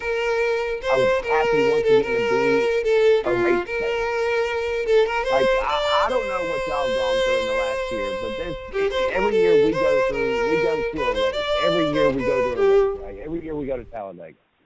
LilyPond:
\new Staff \with { instrumentName = "violin" } { \time 4/4 \tempo 4 = 148 ais'2 c''4 ais'4~ | ais'8 a'8 ais'2 a'4 | f'4 ais'2. | a'8 ais'8 c''4 d''4 c''4~ |
c''1~ | c''4. g'8 c''8 ais'8 a'4 | c''4 ais'2 b'8 c''8 | d''4. c''8 b'4 g'4 | }